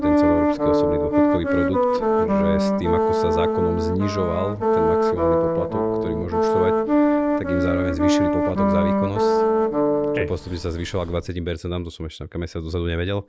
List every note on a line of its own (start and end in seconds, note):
0.00 0.57 D4
0.57 1.10 D3
1.10 1.38 D4
1.43 1.71 C#4
1.71 1.99 B3
1.99 2.26 A3
2.26 2.82 G3
2.82 3.97 A3
3.98 4.56 G#3
4.59 5.15 A3
5.15 5.68 E3
5.68 6.25 A2
6.30 6.85 A3
6.85 7.42 D4
7.42 7.97 C#4
7.97 8.54 D4
8.54 9.11 G3
9.14 9.70 A3
9.70 10.27 D3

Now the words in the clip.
ten celoeurópsky osobný dôchodkový produkt, že s tým, ako sa zákonom znižoval ten maximálny poplatok, ktorý môžu účtovať, tak im zároveň zvýšili poplatok za výkonnosť, čo Hej. postupne sa zvyšoval k 20%, to som ešte mesiac dozadu nevedel.